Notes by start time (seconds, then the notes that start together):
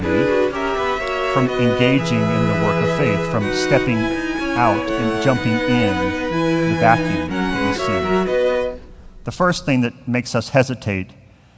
0.00 D4 E4 G#4 B4
0.27 F#4
0.50 C#4 G4 A#4 E5
0.77 B3 B4
0.97 A#3 F#4 C#5
1.47 B3 B4 D#5
1.97 E3 G#4 E5
3.40 D#4 F#4 F#5
3.88 E4 G#5
4.14 D#4
4.39 C#4 C#5
4.65 B3
4.85 A3 F#5
5.35 B3 D#4 B4
6.29 E3 E4 G#5
6.79 D#4
7.28 F#3 C#4 A#4 F#5
7.51 G#3 B4
7.75 A#3 F#4 C#5 E5
8.02 F#3 A#4
8.26 B3 B4 D#5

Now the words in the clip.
me from engaging in the work of faith, from stepping out and jumping in to the vacuum that we see. The first thing that makes us hesitate